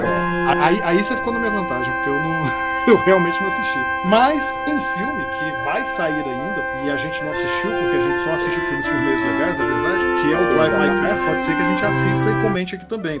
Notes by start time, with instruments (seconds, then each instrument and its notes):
0.00 double bass F3, clarinet F4 G#5, trumpet C5
0.76 double bass C4, clarinet E4 G5
7.29 double bass F4, clarinet F4 A5
7.69 clarinet G5
8.07 clarinet A5
8.44 double bass E4
8.82 double bass D4, clarinet E4, trumpet E5
9.19 double bass C#4
9.57 double bass D4, clarinet F4, trumpet A4
9.96 double bass C4
10.30 double bass A#3, trumpet D5, clarinet G5
10.67 double bass G3, trumpet A#4
11.08 double bass C4, trumpet C5
11.43 clarinet D4
11.82 double bass C3, clarinet E4
12.20 trumpet G4